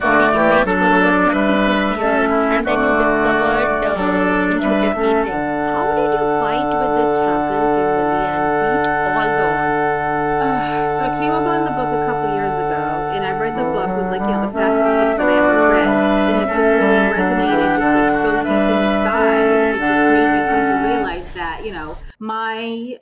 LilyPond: <<
  \new Staff \with { instrumentName = "flute" } { \time 4/4 \tempo 4 = 91 d''4 a'8 d''8 e''2 | d''2. e''4 | fis''1~ | fis''1~ |
fis''1~ | fis''2 e''4 d''4 | e''2 fis''2 | e''2 fis''2 | }
  \new Staff \with { instrumentName = "oboe" } { \time 4/4 fis'8 g'8 a'4 b'4 a'8 e'8 | fis'2 a'4 b'8 a'8~ | a'1~ | a'1~ |
a'1~ | a'2~ a'8 g'8 fis'4 | b'4 a'4. g'8 a'8 fis'8 | b'4 a'2. | }
  \new Staff \with { instrumentName = "clarinet" } { \time 4/4 a4 d'2 cis'4 | a2 d'4. cis'8 | d'1~ | d'1~ |
d'1~ | d'2 cis'4 d'4~ | d'4 cis'4 d'2~ | d'4 cis'4 d'4 cis'4 | }
  \new Staff \with { instrumentName = "bassoon" } { \time 4/4 d8 e8 fis4 g4 a4 | d2 fis4 g8 a8 | d1~ | d1~ |
d1~ | d8 e8 fis8 g8 a4 b8 a8 | g4 a8 g8 fis8 e8 d4 | g4 a4 d2 | }
>>